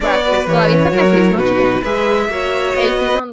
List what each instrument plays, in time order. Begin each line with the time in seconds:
0.00 cello B3, viola D4, violin C#5 D5
0.24 viola F#4, violin B4
0.46 cello E3, viola G4, violin C#5
0.67 viola C#4
0.92 cello F#3, viola F#4, violin A#4
1.12 viola E4
1.35 cello B2, viola D#4, violin F#4 B4
1.81 cello G#3, viola G#4, violin B4 E5
2.28 cello A#3, viola F#4, violin C#5
2.74 cello B3, violin D#5
2.98 violin B4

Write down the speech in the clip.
Breakfast. Todavía está en Netflix, ¿no chequeaste? El Season